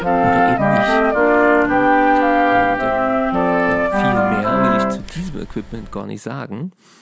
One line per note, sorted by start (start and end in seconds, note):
0.00 0.55 F3
0.00 0.59 C4
0.00 0.60 A4
0.00 0.57 F5
0.57 0.85 G3
0.57 0.86 A#3
0.57 1.13 G4
0.57 1.10 D#5
0.86 1.13 A3
0.86 1.13 C4
1.10 1.67 A#3
1.10 2.80 D4
1.10 1.68 F4
1.10 1.65 D5
1.67 2.77 B3
1.67 3.33 G4
1.67 2.21 G5
2.21 2.76 F5
2.77 3.31 C4
2.77 3.90 C4
2.77 3.33 E5
3.31 3.86 F3
3.31 3.89 A4
3.31 4.42 D5
3.90 4.43 G3
3.90 4.45 B3
3.90 4.14 G4
4.14 4.42 F4
4.42 4.98 C3
4.42 5.01 G3
4.42 4.97 E4
4.42 4.97 C5